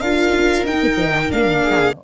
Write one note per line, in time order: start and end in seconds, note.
0.00 0.65 D4
0.00 0.67 F4
0.00 1.62 A#4
0.00 0.65 F5
0.65 1.29 D#4
0.65 1.31 G5
1.29 1.93 A#3
1.29 1.93 D4
1.29 1.93 F5
1.63 1.93 G#4